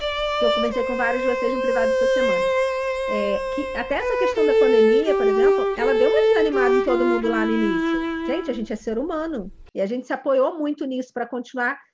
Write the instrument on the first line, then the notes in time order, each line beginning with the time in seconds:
violin
0.00 D5
0.71 C5
3.99 B4
4.34 A4
5.05 G4
5.79 A4
6.51 G4
6.87 F4
7.22 E4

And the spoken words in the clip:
que eu conversei com vários de vocês no privado essa semana é, que até essa questão da pandemia, por exemplo, ela deu uma desanimada em todo mundo lá no início. Gente, a gente é ser humano e a gente se apoiou muito nisso para continuar